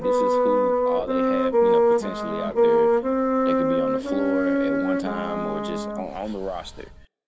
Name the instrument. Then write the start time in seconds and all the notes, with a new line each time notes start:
bassoon
0.00 B3
1.06 C4
1.51 A#3
2.00 G#3
2.55 A#3
3.02 C4
4.02 C#4
5.03 G#3